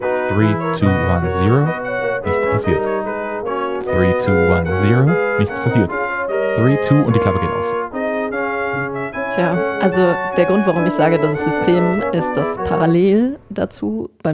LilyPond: <<
  \new Staff \with { instrumentName = "trumpet" } { \time 4/4 \tempo 4 = 148 b'4. cis''8 dis''4 cis''4 | dis''8 fis''4 e''4 dis''8 cis''8 b'8~ | b'8 cis''4 dis''4 f''4 fis''8~ | fis''8 f''4 fis''4 f''4 dis''8~ |
dis''4. cis''2 dis''8~ | dis''8 f''4. e''8 gis''4 fis''8~ | fis''8 a''4 gis''4. fis''8 e''8 | fis''4 e''4 d''4 cis''4 | }
  \new Staff \with { instrumentName = "horn" } { \time 4/4 fis'4 gis'8 ais'8 b'4 ais'4 | b'8 cis''4 b'4 ais'4 gis'8~ | gis'8 fis'2 gis'4 fis'8~ | fis'8 b'4 ais'4 gis'8 cis''4~ |
cis''8 c''4 ais'2 gis'8~ | gis'2~ gis'8 cis''4.~ | cis''2~ cis''8 b'8 a'4~ | a'4 b'8 cis''8 fis'8 gis'8 ais'4 | }
  \new Staff \with { instrumentName = "trombone" } { \time 4/4 dis'4 e'4 fis'2~ | fis'4. b8 cis'8 dis'4.~ | dis'8 cis'4 b2 cis'8~ | cis'8 gis'4 cis'8 dis'8 f'4 ais'8~ |
ais'8 gis'4 f'2 dis'8~ | dis'8 cis'2 e'4 cis'8~ | cis'8 fis'2 e'4. | d'4. cis'8 d'8 e'8 fis'4 | }
  \new Staff \with { instrumentName = "tuba" } { \time 4/4 b4 e4 b,4 fis4 | b4 ais8 gis4 g4 gis8~ | gis8 ais4 b4 gis4 ais8~ | ais8 gis4 ais8 c'8 cis'4 g8~ |
g8 gis4 ais2 c'8~ | c'8 cis'4 cis4 cis'4 a8 | gis8 fis4 cis'4 d'4 cis'8 | d'8 b8 gis8 ais8 b4 fis4 | }
>>